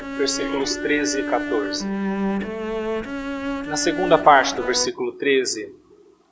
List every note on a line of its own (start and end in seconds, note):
0.00 0.61 C#4
0.62 1.79 D4
1.79 2.40 G3
2.43 3.04 A3
3.04 3.64 C#4
3.64 4.25 D4
4.26 4.56 C#4
4.57 4.88 B3